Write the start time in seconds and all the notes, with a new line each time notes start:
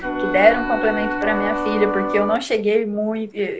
0.00 B2 D4 F#4 B4
1.19 B3 D5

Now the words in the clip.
que deram um complemento para minha filha, porque eu não cheguei muito,